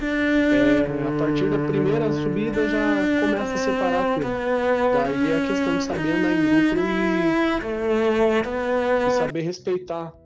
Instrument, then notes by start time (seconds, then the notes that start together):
cello
0.00 D4
0.87 D3
2.54 D4
3.36 C4
4.22 B3
5.05 C#4
5.96 D#4
6.76 E4
7.61 A3
8.44 B3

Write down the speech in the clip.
É, a partir da primeira subida já começa a separar a turma. Daí é a questão de saber andar em grupo e, e saber respeitar